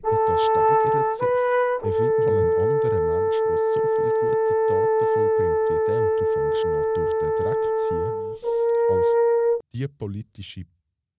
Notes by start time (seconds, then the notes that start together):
0.03 A4
1.19 B4
1.82 A4
8.42 A#4